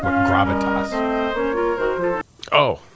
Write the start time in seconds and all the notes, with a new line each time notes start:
0.00 C#4 F4 F5
0.43 G3 A#4 D#5
0.88 A3 C4 C5
1.33 A#3 C#4 C#5
1.53 F4 A#4
1.77 D#3 F#4 C5
1.97 F3 F4 A4
2.14 D#4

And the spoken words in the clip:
what gravitas. Oh,